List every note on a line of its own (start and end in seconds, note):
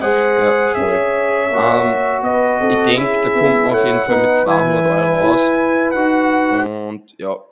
0.00 0.74 G#3
0.00 1.49 G#4
0.00 0.75 C5
0.00 0.74 F#5
0.74 1.50 C#4
0.74 2.24 C#5
0.74 2.22 E5
1.50 2.22 A#3
1.50 2.96 F#4
2.22 2.59 B3
2.22 2.60 B4
2.22 2.97 D#5
2.60 2.97 C4
2.60 2.96 A4
2.96 3.34 C#4
2.96 4.07 E4
2.96 3.70 G#4
2.96 3.71 E5
3.34 3.70 B3
3.70 4.07 A3
3.70 4.08 C#5
3.70 4.46 F#5
4.08 4.45 B3
4.08 4.46 D#4
4.08 6.66 B4
4.45 5.19 E3
4.45 5.94 E4
4.45 5.91 G#5
5.22 5.94 E4
5.91 6.66 D#4
5.91 6.66 F#4
5.91 6.65 F#5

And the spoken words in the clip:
ja, voll. Ähm, ich denke, da kommt man auf jeden Fall mit 200 Euro aus. Und ja,